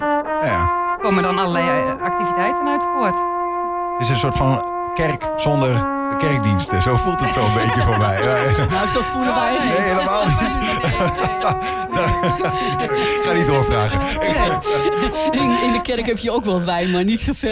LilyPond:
\new Staff \with { instrumentName = "trombone" } { \time 4/4 \tempo 4 = 121 d'8 dis'8 f'4 g'4 c'4 | f'1~ | f'2~ f'8 dis'4 cis'8~ | cis'4. fis'2~ fis'8~ |
fis'8 gis'4 fis'2~ fis'8~ | fis'2 f'8 fis'4. | f'4 fis'4 gis'2 | cis'8 dis'8 f'16 fis'16 gis'4 dis'8 f'4 | }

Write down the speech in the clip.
ja. komen dan allerlei activiteiten uit voort. Het is een soort van kerk zonder kerkdiensten. Zo voelt het zo een beetje voor mij. Nou, zo voelen wij het Nee, helemaal niet. Nee, nee, Ga niet doorvragen. In, in, de kerk heb je ook wel wijn, maar niet zoveel.